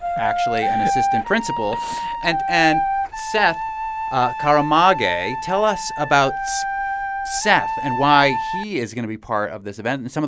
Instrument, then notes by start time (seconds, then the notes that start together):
flute
0.00 F5
0.60 G5
1.24 A#5
2.30 G5
3.11 A5
6.19 G5
7.40 A5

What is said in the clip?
actually an assistant principal, and and Seth uh, Karamage. Tell us about Seth and why he is going to be part of this event and some of